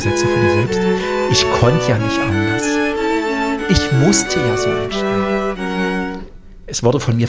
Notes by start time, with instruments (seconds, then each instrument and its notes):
0.00 cello G#3, viola F4, violin B4 G#5
0.65 cello F#3, viola F#4, violin A4 A5
0.99 cello G#3, violin B4
1.31 cello A3, violin C#5
1.64 cello B3, violin D5
1.96 cello C#4, viola E4, violin C#5 G#5
2.28 cello D4, violin A4 F#5
2.61 viola D4, violin G#5
2.95 cello C#4, viola E4, violin A5
3.10 cello A3
3.26 viola C#4
3.57 viola D4, cello D4, violin F#5
3.92 cello C#4, viola E4
4.25 cello B3, viola F#4, violin D5
4.56 cello A3
4.89 cello G3, viola G4, violin B4 E5
5.53 cello F#3, viola C#4, violin A#4 F#5